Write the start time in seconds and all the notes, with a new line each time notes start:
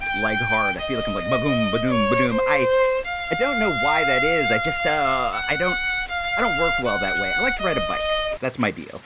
0.00 G5
0.78 D#5
1.90 C#5
2.31 C5
3.04 F5
5.32 F#5
6.08 F5
6.85 F#5
7.58 D#5